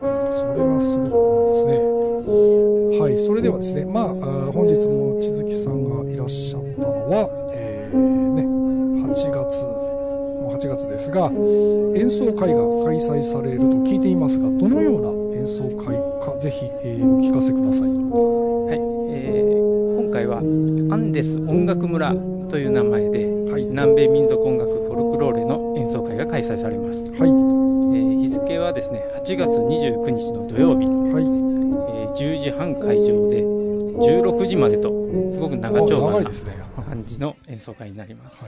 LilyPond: \new Staff \with { instrumentName = "tuba" } { \time 4/4 \tempo 4 = 53 cis'8 c'8 ais4 gis4 fis4 | gis4 cis4 cis'4 c'4 | cis'2 gis4 ais4 | c'4 gis4 cis'4 c'4 |
ais4 gis4 dis4 f8 fis8 | gis4 a4 ais2 | c'4 cis'4 ais4 c'4 | cis'4 gis4 ais8 gis8 fis8 gis8 | }